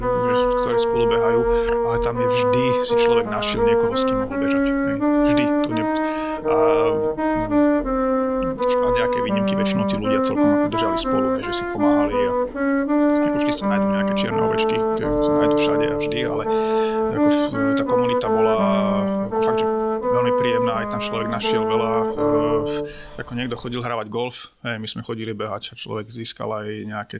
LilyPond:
\new Staff \with { instrumentName = "bassoon" } { \time 4/4 \tempo 4 = 84 b4 ais2 b4 | ais8 gis8 ais8 c'8 cis'4 d'4 | dis'4 dis4 dis'8 d'8 c'4 | b4 g4 c'8 d'8 e'8 c'8 |
f'8 d'8 b8 cis'8 d'4 g4 | a4 d2 a4 | d'8 cis'8 b8 a8 g4 a4 | b4 gis4 a4 d4 | }